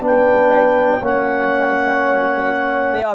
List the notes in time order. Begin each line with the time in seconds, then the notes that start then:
0.00 B3 D4 B4
0.06 G5
1.00 A#3 C#4 C#5 F#5